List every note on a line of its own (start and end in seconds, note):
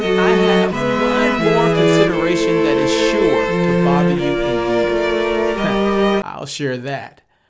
0.00 0.70 F#3
0.00 0.72 F#4
0.00 0.69 A4
0.00 0.69 D#5
0.70 1.38 G#3
0.70 1.39 B3
0.70 1.40 B4
0.70 1.74 E5
1.38 2.07 E3
1.38 3.46 E4
1.38 2.09 G#4
1.74 2.09 D5
2.10 3.47 A3
2.10 4.17 A4
2.10 4.18 C5
3.47 4.16 F3
3.47 5.54 F4
4.17 4.87 A#3
4.17 6.22 A#4
4.17 5.57 D5
4.88 5.56 A3
5.54 6.22 G3
5.54 6.22 G4
5.54 6.22 D#5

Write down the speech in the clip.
I have one more consideration that is sure to bother you indeed. I'll share that